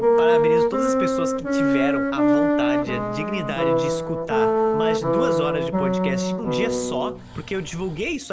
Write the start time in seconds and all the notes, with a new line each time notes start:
0.00 A#3
0.70 C4
1.43 C#4
2.15 D4
2.86 G#3
3.55 E3
4.29 A3
5.01 E3
5.71 F#3
6.42 B2